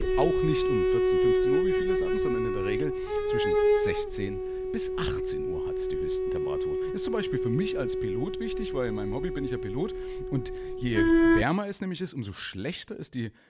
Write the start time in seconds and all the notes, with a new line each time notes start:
0.02 F#4
3.06 G#4
4.05 F#4
10.94 E4